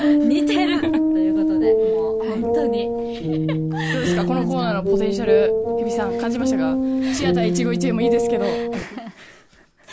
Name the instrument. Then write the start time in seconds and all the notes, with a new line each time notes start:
tuba
0.00 D4
0.82 D#4
1.61 A3
2.41 A#3
3.20 D#3
4.04 F3
4.84 G3
5.24 A3
5.64 A#3
6.39 C4
7.21 F3
8.00 A#3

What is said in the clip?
似てるということで、もう、本当に。どうですかこのコーナーのポテンシャル、日比さん、感じましたかシアター一期一会もいいですけど。